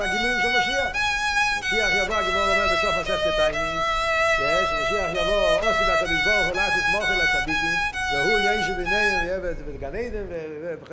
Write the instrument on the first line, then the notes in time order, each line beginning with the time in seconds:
violin
0.00 F#5
0.93 G#5
1.61 F#5
2.10 E5
3.05 D#5
3.52 E5
5.14 D#5
5.62 E5
6.04 F#5
6.54 G#5
7.00 F#5
7.47 G#5
7.92 F#5
8.84 G#5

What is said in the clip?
הגילויים של משיח. כשמשיח יבוא, הגימור אומר בסוף מסכת טייניס, שמשיח יבוא, עושי הקדוש ברוך הוא לאסיס מוכל לצדיקים, והוא ישו ביניהם בגן עדן,